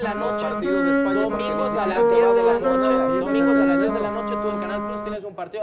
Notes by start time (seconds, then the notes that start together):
0.02 G#3
0.63 C#4
1.28 G#3
1.95 A#3
2.62 C4
3.24 C#4
3.87 G#3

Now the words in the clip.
la los noche, partidos de España domingos a las ha 10 de la la noche. Sí, domingos a las 10 de la noche tú en Canal Plus tienes un partido